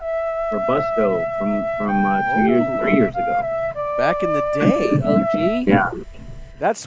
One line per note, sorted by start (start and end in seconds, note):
0.00 1.88 E5
1.88 2.47 G5
2.47 3.10 E5
3.13 3.41 F5
3.41 3.73 E5
3.74 4.99 D5
5.00 5.62 E5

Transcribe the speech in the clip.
Robusto from from uh, two years, three years ago. Back in the day. OG. Yeah, That's